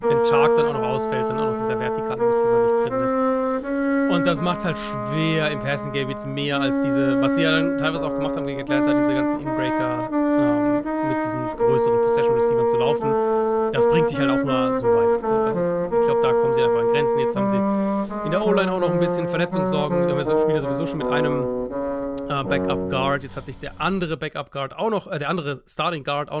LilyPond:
\new Staff \with { instrumentName = "bassoon" } { \time 4/4 \tempo 4 = 83 ais4 a2 ais4 | c'4 cis'4 gis2~ | gis4 cis'2 cis4 | d'4 dis'4 d'4 dis'4 |
ais2 a4 ais8 cis'8 | c'8 ais8 a8 f8 ais2 | g4 gis8 fis8 f4 fis8 f8 | dis8 cis8 b,4 cis4 fis,4 | }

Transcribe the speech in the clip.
Wenn Chark dann auch noch ausfällt, dann auch noch dieser vertikale Receiver nicht drin ist. Und das macht es halt schwer im Passing Game jetzt mehr als diese, was sie ja dann teilweise auch gemacht haben gegen Atlanta, diese ganzen Inbreaker ähm, mit diesen größeren Possession Receivern zu laufen. Das bringt dich halt auch nur so weit. So, also ich glaube, da kommen sie einfach an Grenzen. Jetzt haben sie in der O-Line auch noch ein bisschen Verletzungssorgen. Wir spielen ja sowieso schon mit einem äh, Backup Guard. Jetzt hat sich der andere Backup Guard auch noch, äh, der andere Starting Guard auch